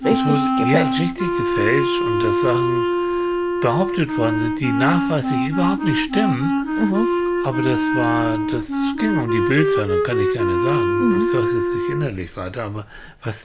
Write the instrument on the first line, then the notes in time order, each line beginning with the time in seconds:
clarinet
0.00 C4
1.16 F4
4.04 D#4
4.59 C#4
5.20 C4
5.48 C#4
5.76 D#4
6.08 C4
6.36 C#4
6.64 D#4
6.91 F4
7.48 D#4
8.68 C#4
8.94 D#4
9.25 F4
9.54 G4
9.84 G#4
10.07 F#4
10.36 F4